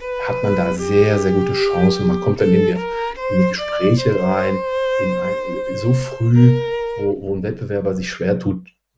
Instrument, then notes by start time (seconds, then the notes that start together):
violin
0.00 B4
0.78 G4
2.38 A4
2.75 A#4
3.16 C5
3.57 D5
3.97 C5
6.33 A#4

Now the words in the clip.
hat man da sehr, sehr gute Chancen. Man kommt dann in die, in die Gespräche rein, in ein, so früh, wo, wo ein Wettbewerber sich schwer tut,